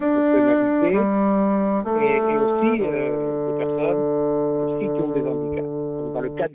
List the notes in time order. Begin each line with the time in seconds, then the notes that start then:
0.00 D4
0.92 G3
1.84 A3
2.79 D3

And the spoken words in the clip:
nationalités, et, aussi euh, des personnes aussi qui ont des handicaps. Dans le cadre